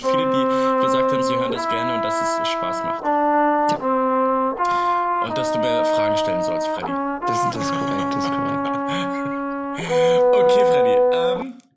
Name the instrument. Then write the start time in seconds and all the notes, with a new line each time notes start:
trombone
0.02 C4
1.55 E4
3.02 D4
3.79 C4
4.58 F4
5.28 D#4
6.86 C#4
7.21 F4
7.55 C#4
9.87 B3